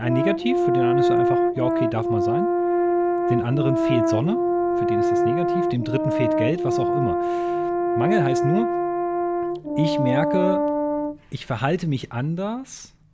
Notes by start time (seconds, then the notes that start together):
0.00 E4
0.39 F4
1.55 E4
1.94 F4
3.49 E4
4.23 F4
5.79 D#4
6.53 F4
9.64 D4